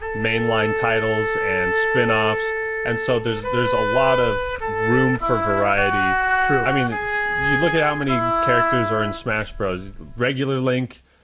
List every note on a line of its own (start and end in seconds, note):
0.00 3.43 A4
3.43 4.58 B4
4.60 5.18 A4
5.20 5.75 E4
5.75 6.90 F#4
6.90 8.06 G#4
8.07 9.22 E4